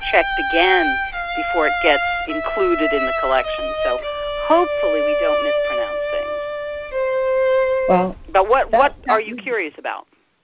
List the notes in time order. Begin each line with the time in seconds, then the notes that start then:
0.00 G5
1.12 F5
2.29 E5
3.44 D#5
4.02 D5
6.91 C5